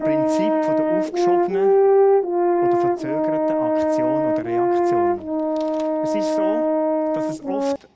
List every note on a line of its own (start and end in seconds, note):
0.00 1.10 D#4
1.12 1.49 F4
1.49 2.23 G4
2.23 2.97 F4
2.97 4.42 D#4
4.42 5.17 F4
5.17 7.39 D#4
7.41 7.76 C#4